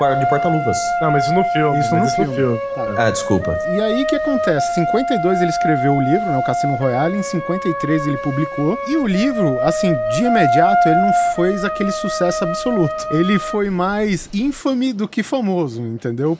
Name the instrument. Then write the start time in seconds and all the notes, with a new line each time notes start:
flute
0.00 F5
2.28 C#5
3.40 D#5
4.54 F5
6.80 C#5
9.09 D#5
10.21 F5
11.34 D#5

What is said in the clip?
de porta-luvas. Não, mas isso no filme. Isso, no, isso filme. no filme. Tá. Ah, desculpa. E aí o que acontece? Em 52 ele escreveu o livro, né, o Cassino Royale, em 53 ele publicou. E o livro, assim, de imediato, ele não fez aquele sucesso absoluto. Ele foi mais infame do que famoso, entendeu?